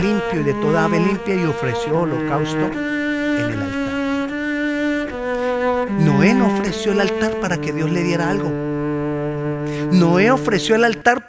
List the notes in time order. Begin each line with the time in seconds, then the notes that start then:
0.00 A#3
0.36 G#3
1.15 A#3
1.94 D#3
2.73 D4
3.53 C#4
4.28 D4
5.10 B3
5.87 G3
6.70 A3
7.46 D3